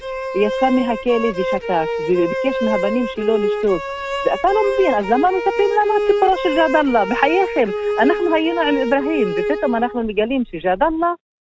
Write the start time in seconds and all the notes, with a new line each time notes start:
0.00 C5
1.08 C#5
1.34 C5
1.60 A#4
2.13 C5
3.15 G#4
3.67 C#5
4.46 C5
5.02 A#4
5.13 G#4
5.28 A#4
5.82 G#4
6.32 C5
6.86 A#4
7.66 G#4
8.44 A#4
8.96 G#4